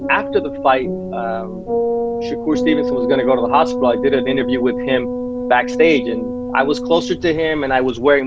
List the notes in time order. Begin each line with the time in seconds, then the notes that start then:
0.00 C#4
0.83 F#3
1.66 A#3
2.52 B3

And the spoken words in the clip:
after the fight, um, Shakur Stevenson was going to go to the hospital. I did an interview with him backstage, and I was closer to him, and I was wearing